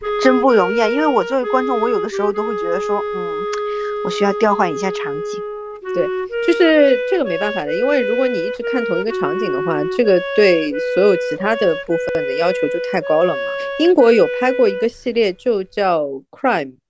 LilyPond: \new Staff \with { instrumentName = "clarinet" } { \time 4/4 \tempo 4 = 129 gis'4 ais'2 gis'4~ | gis'8 g'8 gis'2.~ | gis'1~ | gis'8 fis'4 ais'4 b'4 cis''8~ |
cis''8 b'2 ais'4 fis'8~ | fis'4. cis''4. b'4~ | b'8 cis''4 b'2~ b'8 | cis''2 b'2 | }